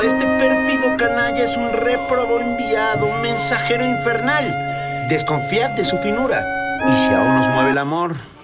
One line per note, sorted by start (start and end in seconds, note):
0.00 0.98 C4
0.00 0.99 D#4
0.00 7.74 G#4
0.00 0.97 D#5
0.98 6.78 C#4
0.98 2.93 C#4
0.98 6.30 F5
2.94 5.83 C#3
5.83 6.80 C#4
6.32 6.79 F#5
6.78 7.74 C4
6.78 7.74 D#4
6.78 7.74 G#5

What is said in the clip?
Este pérfido canalla es un réprobo enviado, un mensajero infernal. Desconfiad de su finura. Y si aún os mueve el amor,